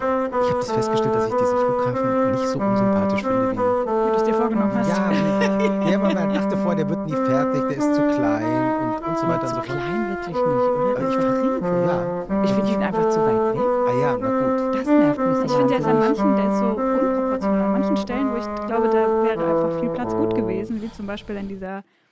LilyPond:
\new Staff \with { instrumentName = "bassoon" } { \time 4/4 \tempo 4 = 93 c'8 b8 a4 b4 c'4 | g4 c'8 b8 a4 g4~ | g2. c'4 | d'4 dis'4 e'4 f'4 |
b4 c'4 f4 g4 | a4 b4 c'4 d'8 c'8 | b8 a8 g4 c'4 g4 | gis4 a4 e4 a,4 | }